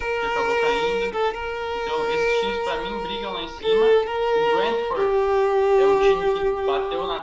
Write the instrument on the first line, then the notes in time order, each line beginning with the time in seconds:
violin
0.00 A#4
1.12 A4
1.34 A#4
3.62 A4
4.06 A#4
4.94 G4